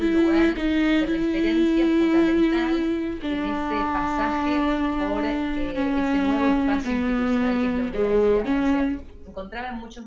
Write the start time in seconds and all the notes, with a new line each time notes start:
0.00 E4
0.56 D#4
1.06 E4
3.21 D4
5.74 C#4
6.84 B3
7.93 G#3
8.45 C#4